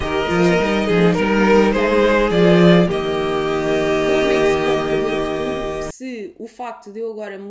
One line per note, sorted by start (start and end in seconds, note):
0.00 0.27 D#3
0.00 0.28 G4
0.00 0.86 A#4
0.00 1.14 D#5
0.28 0.59 F3
0.28 0.56 F4
0.59 0.88 G3
0.59 2.32 D#4
0.86 1.17 F3
0.86 1.13 G#4
1.13 1.73 G3
1.13 1.71 A#4
1.13 1.72 A#4
1.72 2.30 G#3
1.72 2.87 G#4
1.72 2.29 C5
2.30 2.88 F3
2.30 2.87 F4
2.30 2.88 D5
2.87 5.91 D#3
2.87 5.90 A#3
2.87 5.90 G4
2.87 5.91 D#5